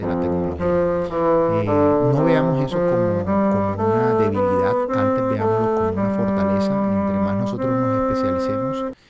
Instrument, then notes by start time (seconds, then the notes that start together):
bassoon
0.01 F2
0.58 F3
1.09 E3
1.65 D3
2.14 C3
2.70 F3
3.25 G3
3.77 A3
4.33 B3
4.87 C4
5.38 A3
5.96 G3
7.56 C4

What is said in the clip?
de la tecnología. Eh, no veamos eso como, como, una debilidad, antes veámoslo como una fortaleza. Entre más nosotros nos especialicemos,